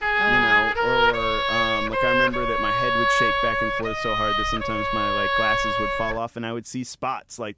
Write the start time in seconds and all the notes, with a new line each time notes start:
0.01 G#4
0.75 A#4
1.13 C#5
1.92 C5
2.32 C#5
3.83 D#5
4.60 C#5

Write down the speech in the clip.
Oh, you wow. know, or um, like I remember that my head would shake back and forth so hard that sometimes my like glasses would fall off and I would see spots, like